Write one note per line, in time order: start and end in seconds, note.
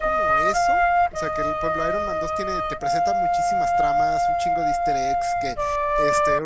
0.00 0.53 D#5
0.53 1.08 F5
1.12 2.78 D#5
2.78 5.56 F5
5.56 6.39 D5